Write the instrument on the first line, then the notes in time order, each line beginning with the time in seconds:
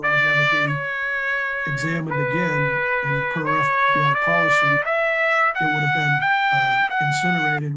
trumpet
0.03 D5
0.67 C#5
2.09 B4
3.45 C#5
4.14 D5
4.85 E5
5.55 F#5
6.20 G5
6.90 F#5